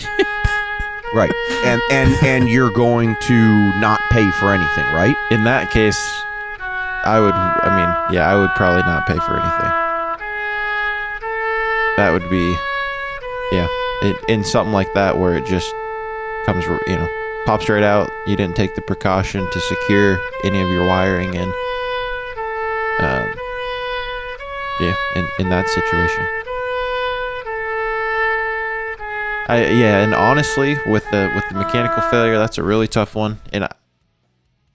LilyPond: \new Staff \with { instrumentName = "oboe" } { \time 4/4 \tempo 4 = 59 gis'4 ais'2 gis'4~ | gis'2~ gis'8 fis'8 e'4 | fis'4 e'4 gis'4 a'4 | cis''4 b'4 a'2~ |
a'2. b'4 | c''4 b'4 a'4 b'4 | cis''4 a'4 b'4 a'4~ | a'8 gis'8 a'4. gis'8 e'4 | }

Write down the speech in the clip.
Right. and and and you're going to not pay for anything, right? In that case, I would I mean, yeah, I would probably not pay for anything. That would be yeah, it in something like that where it just comes, you know, pops right out. You didn't take the precaution to secure any of your wiring in um yeah, in in that situation. I yeah, and honestly, with the with the mechanical failure, that's a really tough one, and I,